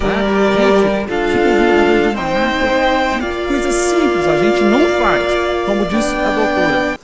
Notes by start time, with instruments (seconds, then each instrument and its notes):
0.00 cello G3, viola G4, violin A#4 D5
1.07 cello D4, viola F4, violin A4 F5
2.12 cello C4, viola D#4, violin C5 G5
3.20 cello A#3, viola F4, violin D5 F5
5.90 cello B3, viola D4, violin G5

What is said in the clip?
Né? Gente, fica ouvindo o barulho de uma água. né? Coisas simples a gente não faz. Como disse a doutora,